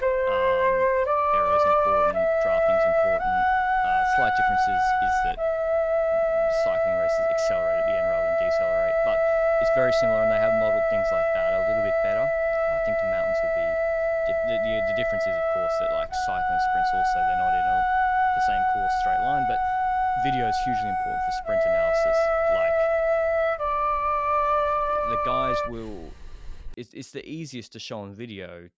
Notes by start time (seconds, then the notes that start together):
0.00 C5
1.05 D5
2.13 E5
3.19 F#5
5.37 E5
16.08 F#5
21.43 E5
23.58 D5